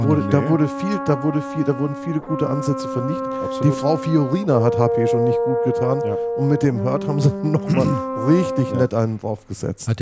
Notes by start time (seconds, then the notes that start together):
0.00 C#4
2.25 C4
4.46 A#3
6.70 G3
7.79 C4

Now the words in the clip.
auch wurde, nicht. da Nee. wurde viel, da wurde viel, da wurden viele gute Ansätze vernichtet. Absolut. Die Frau Fiorina hat HP schon nicht gut getan. Ja. Und mit dem Hurt haben sie nochmal richtig Ja. nett einen draufgesetzt. Hat